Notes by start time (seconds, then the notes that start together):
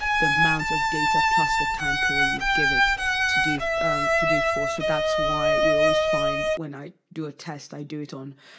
0.00 G#5
0.59 A5
1.78 F#5
2.40 G5
2.97 F#5
3.59 E5
4.79 D#5